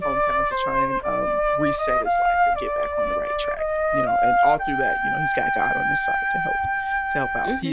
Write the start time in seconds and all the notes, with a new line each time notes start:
0.00 D5
0.50 C5
1.02 D5
1.78 D#5
2.04 F5
2.55 D5
3.57 D#5
4.06 F5
4.59 G5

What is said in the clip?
mm-hmm. hometown to try and um, reset his life and get back on the right track. You know, and all through that, you know, he's got God on his side to help to help out. Mm-hmm. He